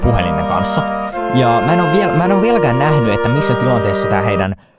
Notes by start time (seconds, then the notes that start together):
0.00 G3 A#3 A#4 D#5
1.11 A3 F4 C5 F5
2.22 A#3 A#4 D5
3.34 G3 G4 D#5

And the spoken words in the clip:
puhelinten kanssa. Ja mä en, ole vielä, mä en ole vieläkään nähnyt, että missä tilanteessa tämä heidän